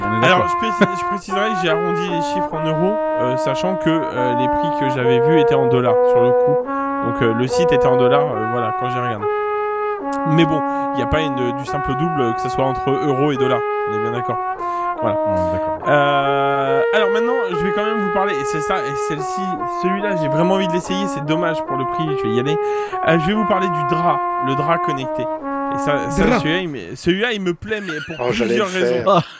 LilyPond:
\new Staff \with { instrumentName = "trombone" } { \time 4/4 \tempo 4 = 72 f'4. fis'8 gis'8 d'8 dis'4~ | dis'4 d'4 ais4 b4 | cis'4 b4 fis'4 gis'4 | cis'2 fis'2 |
gis'4 fis'8 f'8 dis'4 f'8 gis'8 | ais'4 gis'2 fis'8 f'8 | dis'4 cis'8 dis'8 f'8 g'8 gis'8 fis'8 | f'2 dis'8 cis'4. | }